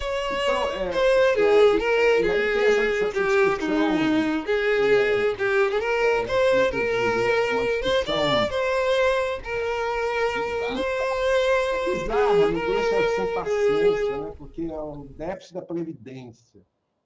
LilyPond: \new Staff \with { instrumentName = "violin" } { \time 4/4 \tempo 4 = 134 cis''2 c''4 gis'4 | ais'4 gis'2 g'4 | dis'2 gis'2 | g'8. gis'16 ais'4 c''4 ais'4~ |
ais'4. c''8 d''4 c''4~ | c''4 ais'2. | c''2. gis'4 | ais'2 gis'2 | }